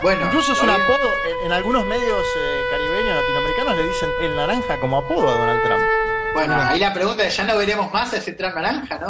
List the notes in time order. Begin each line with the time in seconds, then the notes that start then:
0.00 C#5
1.30 B4
5.18 A4
6.46 F#4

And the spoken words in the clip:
Bueno, Incluso es un apodo, en, en, algunos medios eh, caribeños, latinoamericanos, le dicen el naranja como apodo a Donald Trump. Bueno, ahí la pregunta es, ya no veremos más a ese Trump naranja, ¿no?